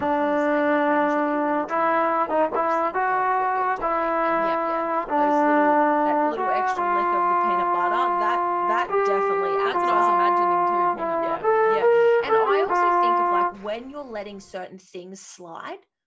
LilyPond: \new Staff \with { instrumentName = "trombone" } { \time 4/4 \tempo 4 = 142 d'1 | e'4. dis'8 e'4 fis'4~ | fis'4 e'2. | d'2. fis'4 |
f'1~ | f'4 g'2 f'4~ | f'2 e'4 a'4 | ais'4 a'8 g'8 f'2 | }